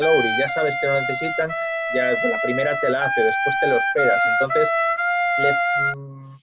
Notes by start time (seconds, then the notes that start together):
0.01 G5
0.47 F5
1.48 E5
2.99 G5
3.97 F5
4.49 E5
4.97 F5